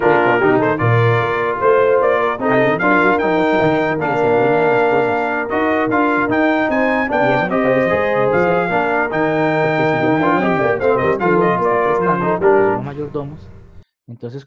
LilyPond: <<
  \new Staff \with { instrumentName = "trumpet" } { \time 4/4 \tempo 4 = 150 ais'4. c''8 d''2 | c''4 d''4 dis''4 f''4 | g''2 f''2~ | f''4.~ f''16 dis''4 f''4 g''16~ |
g''8. gis''4 g''4 dis''4~ dis''16~ | dis''8. f''2 g''4~ g''16~ | g''2. f''8 dis''8 | f''8 dis''8 d''4 c''4 ais'4 | }
  \new Staff \with { instrumentName = "horn" } { \time 4/4 f'4 g'8 a'8 ais'2 | c''4. ais'8 a'4 ais'4~ | ais'1~ | ais'1~ |
ais'8. c''4 d''4 c''4~ c''16~ | c''4.~ c''16 ais'2~ ais'16~ | ais'2 dis''8 d''8 c''8 ais'8 | a'4 ais'4. a'8 g'4 | }
  \new Staff \with { instrumentName = "trombone" } { \time 4/4 d'4 dis'4 f'2~ | f'2 dis'4 f'4 | dis'2 d'2~ | d'4.~ d'16 fis'4 f'4 dis'16~ |
dis'4.~ dis'16 d'4 g'4 gis'16~ | gis'4.~ gis'16 d'4 dis'4~ dis'16~ | dis'4. f'8 g'4 c'4 | f'2~ f'8 dis'8 d'4 | }
  \new Staff \with { instrumentName = "tuba" } { \time 4/4 ais4 dis4 ais,4 ais4 | a4 ais4 c'4 d'4 | dis'4 dis4 ais2~ | ais4.~ ais16 dis'4 d'4 dis'16~ |
dis'8. c'4 b4 c'4 gis16~ | gis8. f4 ais4 dis4~ dis16~ | dis4 dis'8 d'8 c'8 ais8 a8 g8 | f4 ais4 f4 g4 | }
>>